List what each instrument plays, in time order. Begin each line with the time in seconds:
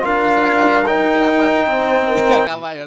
0.00 cello D4, trombone F4, horn A#4, trumpet F5
0.85 cello D#4, trombone D#4, trumpet G5
1.67 cello C4, horn C5
2.07 horn A#4